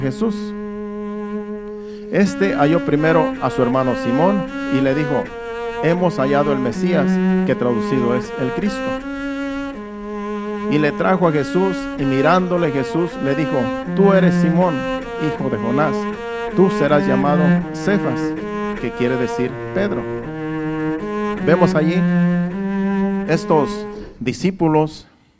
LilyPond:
\new Staff \with { instrumentName = "cello" } { \time 4/4 \tempo 4 = 80 gis2. cis'4 | c'8 ais8 c'4 cis'8 b8 ais4 | gis4 fis4 gis4 ais8 c'8 | cis'4 gis2 cis'4 |
c'8 ais4 c'4 f4 c'8 | ais8 gis4 ais8 gis8 g8 f8 dis8~ | dis8 gis8 ais4 ais,4 dis4 | gis8 fis8 f4 g4 gis4 | }